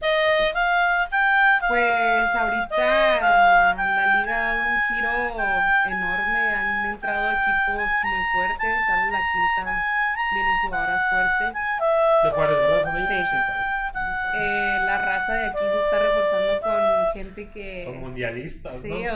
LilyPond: \new Staff \with { instrumentName = "clarinet" } { \time 4/4 \tempo 4 = 112 dis''4 f''4 g''4 f''4~ | f''4 dis''4 f''4 g''4 | gis''2 g''4 gis''4~ | gis''4 g''4. gis''8 ais''4 |
a''4 ais''4 gis''4 ais''4 | fis''4. gis''8 e''4 d''4 | g''2 fis''2~ | fis''4 d''2 e''4 | }